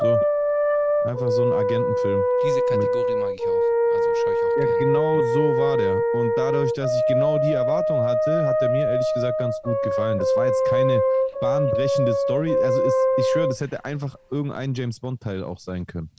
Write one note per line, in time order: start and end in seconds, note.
0.00 1.13 D5
1.14 3.39 B4
3.39 6.78 A#4
6.81 9.64 D#5
9.64 10.18 C#5
10.18 11.32 C5
11.32 12.45 C#5
12.45 13.58 C5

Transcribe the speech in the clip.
So. Einfach so ein Agentenfilm. Diese Kategorie mag ich auch. Also schaue ich auch Ja, gerne. genau so war der. Und dadurch, dass ich genau die Erwartung hatte, hat er mir ehrlich gesagt ganz gut gefallen. Das war jetzt keine bahnbrechende Story. Also es, ich schwöre, das hätte einfach irgendein James Bond-Teil auch sein können.